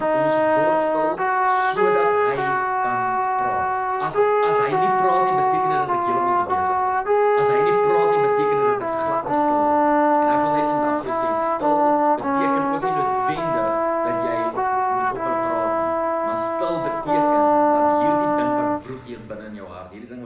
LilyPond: \new Staff \with { instrumentName = "trombone" } { \time 4/4 \tempo 4 = 102 dis'2 fis'4 gis'4 | fis'2. gis'4 | fis'2 f'4 fis'4 | gis'2. e'8. d'16~ |
d'2~ d'8. e'4 d'16~ | d'8. cis'4 fis'4 e'4~ e'16~ | e'8. fis'4 e'2~ e'16~ | e'4 d'2. | }